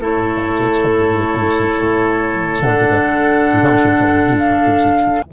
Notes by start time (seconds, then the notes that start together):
0.00 A3 E4 A4 C#5
1.76 A2
2.61 D3 D4 F#5
4.37 F5